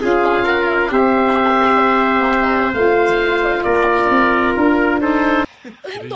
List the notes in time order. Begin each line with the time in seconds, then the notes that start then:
0.00 C#4 F4 G#4 F5
0.44 A#4
0.88 C4 G4 C5 E5
2.73 A3 F4 F5
3.63 A#3 A#4 D5
4.09 C4
4.54 D4 A#4
5.00 D#4 A4 C5